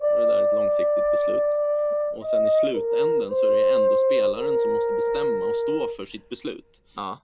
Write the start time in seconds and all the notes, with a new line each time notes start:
0.00 D5
2.21 D#5
2.73 A#4
3.27 C5
4.36 A#4